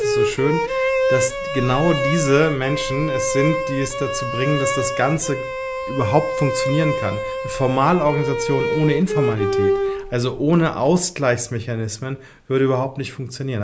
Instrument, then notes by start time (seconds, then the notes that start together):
violin
0.00 G#4
0.37 A#4
0.68 C5
1.29 C#5
2.62 C5
3.89 C#5
5.21 C5
8.04 A#4
9.07 G#4
9.37 G4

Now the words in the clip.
es so schön, dass genau diese Menschen es sind, die es dazu bringen, dass das Ganze überhaupt funktionieren kann. Eine Formalorganisation ohne Informalität, also ohne Ausgleichsmechanismen, würde überhaupt nicht funktionieren.